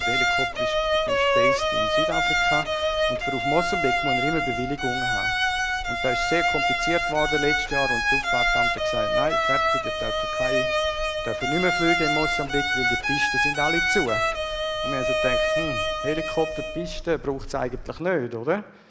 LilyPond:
\new Staff \with { instrumentName = "violin" } { \time 4/4 \tempo 4 = 113 f''4 dis''4 cis''4 dis''4 | f''4 dis''4 f''2~ | f''4 fis''2 f''4~ | f''4. fis''4 gis''4 f''8~ |
f''8 dis''4 e''4 dis''4.~ | dis''4. f''2 fis''8~ | fis''8 gis''4 fis''4 e''8 dis''4~ | dis''1 | }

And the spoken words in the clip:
Der Helikopter ist, ist based in Südafrika und für auf Mosambik muss er immer Bewilligungen haben. Und das ist sehr kompliziert geworden letztes Jahr und die Luftfahrtamt hat gesagt, nein, fertig, ihr dürft, keine, dürft nicht mehr fliegen in Mosambik, weil die Pisten sind alle zu. Und wir haben also gedacht, hm, Helikopterpisten braucht es eigentlich nicht, oder?